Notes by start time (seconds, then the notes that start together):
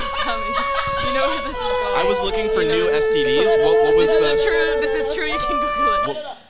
0.00 C#5
1.51 B4
2.28 A4
5.31 D5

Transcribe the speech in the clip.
is coming. You know where this is going. I was looking for You know new STDs. What- what was this the- Is true. This is true. You can Google it.